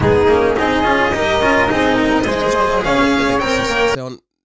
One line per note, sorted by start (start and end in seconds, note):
0.00 0.27 G#3
0.00 0.28 B3
0.00 0.55 D#4
0.00 0.58 G#4
0.27 0.55 A#3
0.27 0.56 C#4
0.56 0.83 C4
0.56 0.83 D#4
0.56 1.14 G#4
0.56 2.83 D#5
0.83 1.11 C#4
0.83 1.11 F4
1.11 1.40 D#4
1.11 1.42 G4
1.11 1.71 A#4
1.40 1.68 C#4
1.40 1.67 F4
1.67 2.25 C4
1.67 2.24 D#4
1.67 1.95 G#4
1.95 2.23 A#4
2.25 2.82 G#3
2.25 3.40 G#4
2.25 2.83 C5
2.83 3.40 C#4
2.83 3.95 C#5
2.83 3.38 F5
3.38 3.67 C4
3.38 3.95 A#4
3.38 3.95 G5
3.67 3.95 A#3